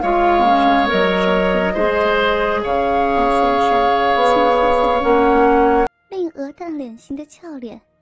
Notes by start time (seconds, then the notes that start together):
0.00 G#3 F4 C#5 F5
0.44 C#4
0.86 F#3 A#4 D#5
1.73 G#3 G#4 C5
2.62 C#3 C#5 F5
4.14 B3
5.00 A#3 C#4 F#5